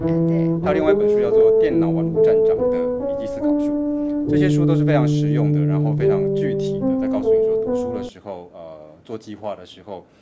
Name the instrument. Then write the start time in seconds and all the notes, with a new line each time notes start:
tuba
0.00 E3
0.62 F#3
0.86 G#3
1.30 A3
1.70 E3
2.14 A3
2.57 B3
2.99 C#4
3.40 D4
4.27 D3
5.99 G3
6.80 C4
7.23 A3
7.66 B3